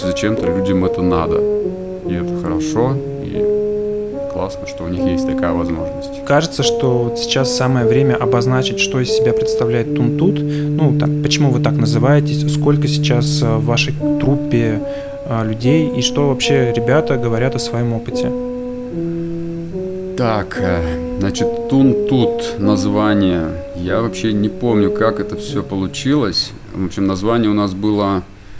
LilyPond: \new Staff \with { instrumentName = "tuba" } { \time 4/4 \tempo 4 = 73 cis'8 b8 ais8 gis8 fis8 f8 dis8 cis8 | gis4 cis'4 c'4 cis'4 | ais4 b8 a8 g4 a4 | d1~ |
d4 d'4 cis'4 b4 | ais2 b4 e4 | fis4 b4 ais8 gis8 ais8 c'8 | cis'4 fis4 gis4 cis4 | }